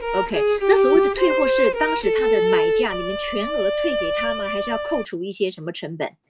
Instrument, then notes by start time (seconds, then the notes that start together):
violin
0.00 A#4
0.33 G#4
0.60 G4
1.16 C5
1.73 A#4
2.02 A4
2.89 D5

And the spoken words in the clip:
OK，那所谓的退货是当时他的买价，你们全额退给他吗？还是要扣除一些什么成本？